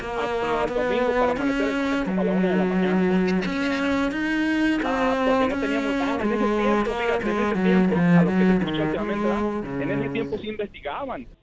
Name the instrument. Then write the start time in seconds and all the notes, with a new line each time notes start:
cello
0.00 A#3
0.68 B3
1.36 C#4
2.06 F#3
3.45 C#4
4.11 D#4
4.82 C4
5.50 C#4
6.21 G#3
6.86 A#3
7.23 G#3
7.55 F#3
7.94 F3
8.26 F#3
8.63 D#3
8.97 G#3
9.63 C#3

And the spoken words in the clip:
hasta el domingo para amanecer el lunes como a la una de la mañana. ¿Por qué te liberaron? Ah, porque no teníamos nada. En ese tiempo, fíjate, en ese tiempo, a lo que se escucha últimamente, ¿verdad? En ese tiempo sí investigaban.